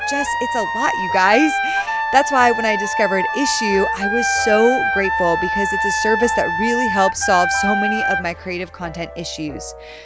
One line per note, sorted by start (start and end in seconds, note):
0.00 0.26 G#5
0.26 1.31 A#5
1.31 1.84 G5
1.86 3.98 A5
4.00 5.02 G5
5.02 7.15 A5
7.20 8.26 G5